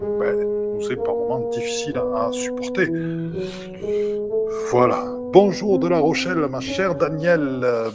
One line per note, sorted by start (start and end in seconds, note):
0.00 0.94 G#3
0.97 1.92 A#3
1.93 2.84 B3
2.84 3.32 E3
3.33 3.81 F#3
3.81 4.29 G#3
4.29 4.76 A3
4.76 5.70 B3
5.70 6.65 C4
6.67 7.61 C#4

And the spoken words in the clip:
ben, nous est par moments difficile à, supporter. Voilà. Bonjour de La Rochelle, ma chère Danielle.